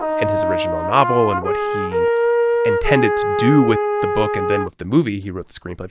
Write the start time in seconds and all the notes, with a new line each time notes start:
0.00 D#4
0.95 F4
1.44 G#4
1.91 A#4
2.83 G#4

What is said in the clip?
and his original novel and what he intended to do with the book and then with the movie he wrote the screenplay